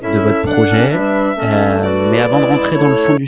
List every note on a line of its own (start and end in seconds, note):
0.00 0.44 C#4
0.00 0.45 E4
0.00 0.91 A4
0.00 0.46 E5
0.44 0.90 D4
0.44 0.69 D4
0.44 0.89 F#5
0.69 0.90 C#4
0.89 1.35 G3
0.89 1.35 D4
0.89 1.36 B4
0.89 1.80 E5
1.35 2.26 A3
1.35 1.80 C#4
1.35 1.82 A4
1.82 2.27 F#4
1.82 2.73 B4
1.82 2.73 D5
2.28 2.73 G#3
2.28 3.18 E4
2.73 3.18 A3
2.73 3.18 A4
2.73 3.18 C#5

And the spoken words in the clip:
de votre projet. Euh, mais avant de rentrer dans le fond du